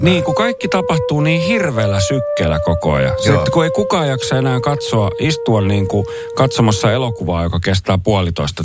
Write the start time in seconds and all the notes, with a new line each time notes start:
0.00 C5
0.58 B4
1.16 C5
1.72 D5
2.84 C5
3.96 A#4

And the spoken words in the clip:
Niin, kun kaikki tapahtuu niin hirveällä sykkeellä koko ajan. Joo. Sitten kun ei kukaan jaksa enää katsoa, istua niin kuin katsomassa elokuvaa, joka kestää puolitoista